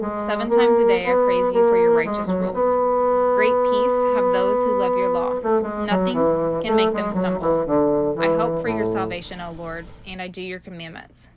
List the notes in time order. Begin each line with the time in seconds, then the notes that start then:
0.00 G#3
0.48 A#3
1.04 B3
1.52 A#3
2.05 G#3
2.26 F#3
2.54 B3
5.42 A3
5.61 G#3
5.90 F#3
6.12 E3
6.66 A3
6.92 G#3
7.13 F#3
7.41 E3
7.65 D3
8.15 E3
8.63 A2